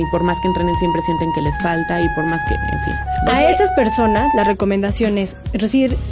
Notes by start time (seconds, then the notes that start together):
0.00 A#5
1.51 G#5
3.03 F#5
3.77 A5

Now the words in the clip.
y por más que entrenen siempre sienten que les falta, y por más que, en fin. A esas personas, la recomendación es recibir,